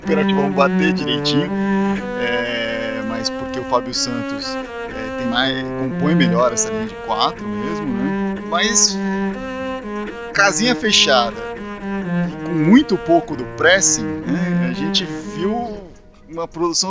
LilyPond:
\new Staff \with { instrumentName = "cello" } { \time 4/4 \tempo 4 = 122 g4 fis4 d4 g4 | b4 c'2. | cis'4 c'8 ais8 c'4 c4 | f4 a4 ais4 gis4 |
g4 gis4 g4 c'4 | gis8 ais8 dis4 gis4 ais8 gis8 | g8 f8 dis4 ais4 ais,4 | dis4 f4 g8 dis8 gis4 | }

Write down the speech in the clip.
pênalti vamos bater direitinho, é, mas porque o Fábio Santos é, tem mais, compõe melhor essa linha de quatro mesmo, né? Mas casinha fechada e com muito pouco do pressing, né? A gente viu uma produção